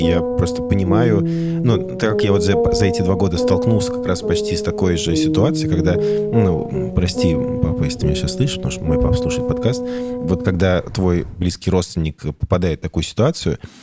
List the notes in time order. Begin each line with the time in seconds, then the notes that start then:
0.00 B3
0.84 E3
1.70 F#3
2.08 G#3
2.50 A#3
3.36 B3
4.21 G#3
5.08 D#3
5.90 G#3
6.32 A#3
6.72 F#3
7.14 B3
8.01 F#3
8.85 B3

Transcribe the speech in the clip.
Я просто понимаю, ну, так как я вот за, за эти два года столкнулся как раз почти с такой же ситуацией, когда, ну, прости, папа, если ты меня сейчас слышишь, потому что мой папа слушает подкаст, вот когда твой близкий родственник попадает в такую ситуацию,